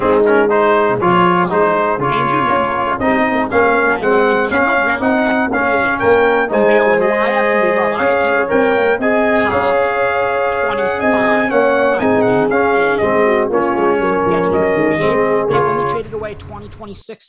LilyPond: <<
  \new Staff \with { instrumentName = "trumpet" } { \time 4/4 \tempo 4 = 120 gis'8 ais'8 c''4 cis''4 c''4 | cis''2 dis''4 f''4 | fis''4 f''4 fis''4 f''4 | g''4 gis''4 dis''2 |
f''4 g''4 gis''4 f''4~ | f''4. fis''8 gis''4 fis''4 | gis''8 fis''8 f''4 dis''4 cis''4~ | cis''4 dis''2 cis''4 | }
  \new Staff \with { instrumentName = "horn" } { \time 4/4 dis'4 gis'2.~ | gis'1~ | gis'1 | ais'4 c''2. |
cis''2 dis''4 cis''4~ | cis''2 dis''4 cis''4 | gis'2~ gis'8 fis'8 f'4 | ais'2 gis'2 | }
  \new Staff \with { instrumentName = "trombone" } { \time 4/4 c'8 cis'8 dis'4 f'4 dis'4 | f'2 dis'4 cis'4 | c'4 cis'4 dis'4 cis'4~ | cis'4 dis'4 gis'2~ |
gis'4 ais'4 gis'2~ | gis'2. cis'4 | dis'4 cis'4 c'4 cis'4~ | cis'2 c'4 f'4 | }
  \new Staff \with { instrumentName = "tuba" } { \time 4/4 gis2 f4 gis4 | cis4 cis'4 c'4 ais4 | gis4 cis'4 c'4 cis'4 | ais4 gis2. |
cis'4 c'8 ais8 c'4 cis'4~ | cis'2 c'4 ais4 | c'4 cis'4 gis4 ais8 gis8 | fis8 f8 fis8 dis8 gis4 cis4 | }
>>